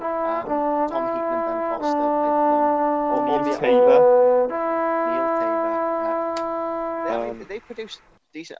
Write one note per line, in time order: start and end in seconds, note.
0.00 0.45 E4
0.45 0.90 D4
0.90 1.79 E4
1.79 3.58 D4
3.59 4.49 B3
4.49 7.17 E4